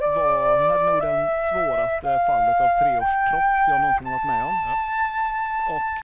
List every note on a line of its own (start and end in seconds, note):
0.00 1.00 D5
1.00 2.00 E5
2.03 3.00 F5
3.00 4.00 G5
4.04 6.02 A5